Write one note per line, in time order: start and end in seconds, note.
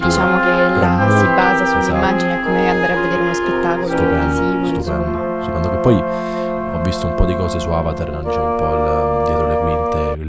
0.00 0.98 F3
0.00 2.89 C4
0.00 0.94 F4
0.00 0.97 G#4
0.97 1.93 E3
0.97 1.93 G4
0.97 1.44 C5
1.44 1.92 A#4
1.92 2.41 F3
1.92 2.88 G#4
1.92 3.87 G#4
2.43 2.87 D#3
2.87 3.36 C#3
2.87 3.85 F4
2.87 4.82 A#4
3.41 3.89 C3
3.85 4.85 A#2
3.85 4.82 C#4
3.85 4.34 G4
4.34 10.15 F4
4.84 8.24 F3
4.84 8.22 A3
4.84 8.23 C5
8.23 10.15 A#3
8.23 10.15 D5